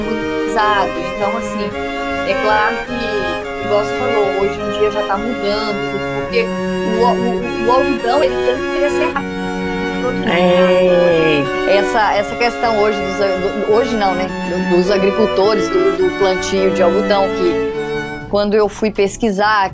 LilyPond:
<<
  \new Staff \with { instrumentName = "violin" } { \time 4/4 \tempo 4 = 105 dis''2. f''4 | g''4 gis''4 f''2 | dis''4 f''2 ais''4~ | ais''4 gis''4 ais''8 gis''4. |
fis''2 ais''4 gis''4 | fis''4 f''2. | fis''4 a''4 d''4 e''4 | fis''4 e''2 fis''4 | }
  \new Staff \with { instrumentName = "violin" } { \time 4/4 ais'4 c''2 cis''4~ | cis''4 dis''4 cis''2 | dis''4 cis''2.~ | cis''2~ cis''8 dis''8 cis''8 b'8 |
ais'2 cis''4 d''8 cis''8~ | cis''8 b'8 cis''2.~ | cis''2 b'4 a'8 g'8 | fis'4 b'4 a'2 | }
  \new Staff \with { instrumentName = "viola" } { \time 4/4 g'2 gis'2 | ais'4 gis'2.~ | gis'2. fis'4~ | fis'4 f'4 fis'4 f'4 |
cis'2 fis'4. f'8 | fis'4 gis'2. | cis'4 fis'2 e'4 | d'2 cis'4 a4 | }
  \new Staff \with { instrumentName = "cello" } { \time 4/4 dis'4 c'4 gis4 cis'4 | c'8 ais8 c'4 cis'2 | c'4 cis'4 cis4 fis4~ | fis4 cis'4 ais8 b8 cis'4 |
fis2. b8 cis'8 | d'4 cis'2. | a8 gis8 fis4 b4 cis'4 | d'4 g4 a4 d4 | }
>>